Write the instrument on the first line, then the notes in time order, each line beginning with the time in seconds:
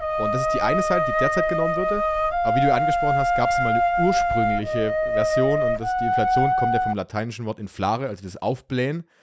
flute
0.00 D#5
2.30 F5
4.62 D#5
5.80 F#5